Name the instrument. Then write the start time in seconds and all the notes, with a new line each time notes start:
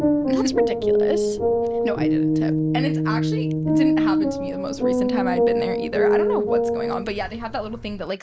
tuba
0.00 D4
0.24 C4
0.55 A#3
0.80 G#3
1.39 A#3
1.96 D#3
3.65 D#4
4.22 C#4
4.80 B3
5.35 A#3
5.92 G#3
6.47 A#3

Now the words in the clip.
That's ridiculous. No, I didn't tip, and it's actually it didn't happen to me the most recent time I'd been there either. I don't know what's going on, but yeah, they have that little thing that like